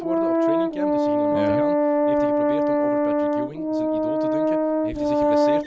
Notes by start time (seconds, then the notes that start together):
0.00 E4
0.70 D4
3.54 D#4
4.94 D4